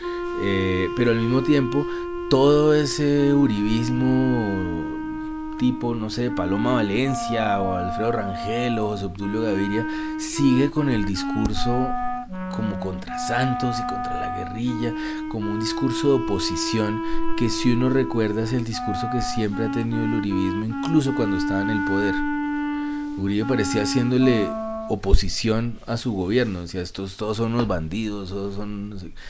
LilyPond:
\new Staff \with { instrumentName = "clarinet" } { \time 4/4 \tempo 4 = 77 f'1 | dis'1 | d'4 ais2~ ais8. dis'16~ | dis'4~ dis'16 e'8 dis'8 cis'8 b4 fis16~ |
fis8. b2 dis'4 e'16~ | e'1 | b4 cis'8 d'8 e'8 cis'8 d'4~ | d'2 cis'4 a4 | }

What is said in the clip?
pero al mismo tiempo todo ese uribismo tipo, no sé, Paloma Valencia o Alfredo Rangel o José Obdulio Gaviria, sigue con el discurso como contra Santos y contra la guerrilla, como un discurso de oposición que si uno recuerda es el discurso que siempre ha tenido el uribismo, incluso cuando estaba en el poder. Uribe parecía haciéndole oposición a su gobierno, decía, estos todos son unos bandidos, todos son...